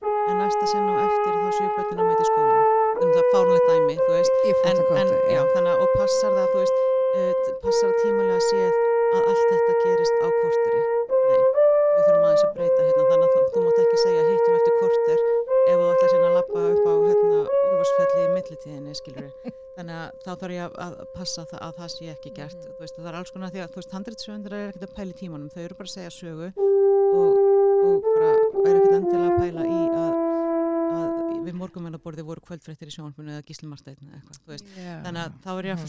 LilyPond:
\new Staff \with { instrumentName = "horn" } { \time 4/4 \tempo 4 = 61 gis'2 a'4 b'4 | c''2.~ c''8. ais'16~ | ais'2.~ ais'16 c''8 d''16~ | d''8. c''4 ais'2 c''16~ |
c''8. gis'4 cis''4 c''4~ c''16~ | c''1~ | c''2. g'4~ | g'8 a'8 g'8 f'8 e'2 | }